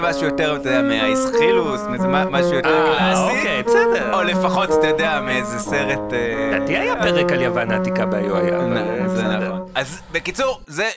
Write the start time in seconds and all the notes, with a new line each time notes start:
0.00 C#3
0.64 C#4
0.98 C4
1.31 A#3
1.62 G#3
1.97 F#3
2.33 F3
2.62 D#3
2.98 F#3
3.29 G#3
3.64 A#3
3.99 G#3
4.30 F#3
4.67 D#3
4.98 G#3
5.65 G#2
6.29 C#3
6.98 F3
7.65 F#3
8.31 F3
8.98 F#3